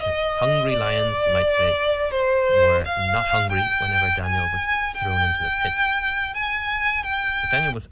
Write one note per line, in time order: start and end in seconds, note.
0.00 0.70 D#5
0.70 2.11 D5
2.11 2.81 C5
2.85 3.49 F5
3.49 4.19 G5
4.23 4.93 G#5
4.94 6.34 G5
6.34 7.03 G#5
7.03 7.74 G5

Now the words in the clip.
him. Hungry lions, you might say, were not hungry whenever Daniel was thrown into the pit. So Daniel was